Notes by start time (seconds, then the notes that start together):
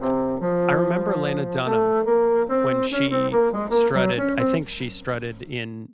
0.00 C3
0.40 F3
1.64 A3
2.04 A#3
2.48 C4
2.90 C#4
3.10 C4
3.31 A#3
3.52 G#3
3.69 A#3
3.94 F#3
4.17 C#4
4.37 C4